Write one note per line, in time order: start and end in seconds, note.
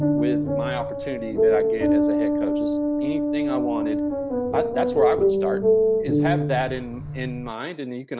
0.00 0.44 D4
0.46 1.34 C#4
1.35 1.79 A3
1.80 4.10 D4
4.10 4.30 C#4
4.30 4.52 B3
4.52 4.73 A#3
4.73 4.95 B3
4.95 5.17 A3
5.18 5.62 G3
5.62 6.05 A3
6.07 6.51 D3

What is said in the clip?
with my opportunity that I get as a head coach, just anything I wanted. I, that's where I would start is have that in in mind and you can